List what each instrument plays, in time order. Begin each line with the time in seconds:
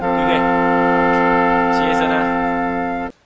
0.00 bassoon F3, clarinet C4, oboe A4, flute F5